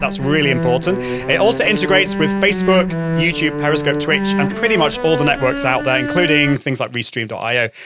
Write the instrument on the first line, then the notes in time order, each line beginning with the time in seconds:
cello
0.00 G3
0.20 F#3
0.43 E3
0.82 B2
1.20 C3
1.64 D3
2.05 G3
2.49 F#3
2.88 E3
3.30 D3
4.09 G3
4.52 A3
4.93 B3
5.34 C#4
5.75 D4